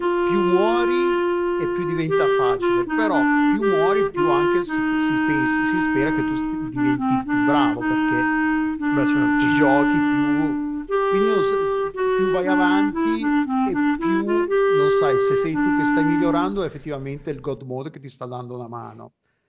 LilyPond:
\new Staff \with { instrumentName = "clarinet" } { \time 4/4 \tempo 4 = 116 f'1 | g'4 f'8 dis'8 d'4 g'4 | f'4 dis'2.~ | dis'4 d'8 c'8 d'4 dis'4~ |
dis'4 d'2.~ | d'4 g'2 fis'4 | d'4 e'8 d'8 c'8 d'8 e'8 f'8 | g'2 d'2 | }